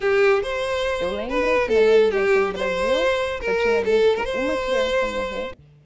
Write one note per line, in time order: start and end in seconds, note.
0.00 0.42 G4
0.42 1.27 C5
1.29 1.68 B4
1.68 2.11 A4
2.11 2.53 G4
2.55 3.40 C5
3.41 3.83 A#4
3.85 4.16 A4
4.16 4.25 A#4
4.25 5.52 C5